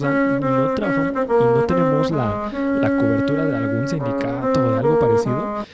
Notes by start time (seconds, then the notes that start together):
0.01 C#4
0.41 C4
0.80 C#4
1.14 C4
1.28 A#3
1.68 C4
2.10 G#3
2.51 C#4
3.98 C#3
4.41 C4
4.81 A#3
5.23 G#3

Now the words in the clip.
dan, y no trabajamos, y no tenemos la, cobertura de algún sindicato o de algo parecido,